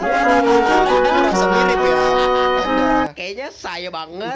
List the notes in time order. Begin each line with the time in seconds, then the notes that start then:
0.00 C#4 G#4 F5
0.22 B3
0.42 A#3 A#4 F#5
0.66 D#4 F#4
0.87 B3 B4 G#5
1.10 C#4 F4
1.30 F#3 F#4 A#4 F#5
1.76 B3 D#5
2.63 C4 D#4 G#5